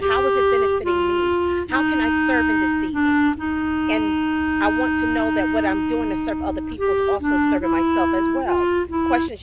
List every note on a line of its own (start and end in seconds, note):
0.00 0.82 G4
0.82 1.67 F4
1.68 2.92 D#4
2.92 3.34 D4
3.36 6.75 D#4
6.77 7.19 G4
7.19 7.59 D4
7.59 8.44 E4
8.44 8.86 F4
8.88 9.28 E4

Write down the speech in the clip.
How is it benefiting me? How can I serve in this season? And I want to know that what I'm doing to serve other people is also serving myself as well. Questions